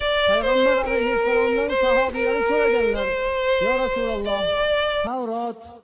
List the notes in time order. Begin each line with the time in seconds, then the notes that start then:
0.00 D5
0.41 C5
0.85 A#4
1.67 C5
2.14 A#4
2.94 C5
4.25 D5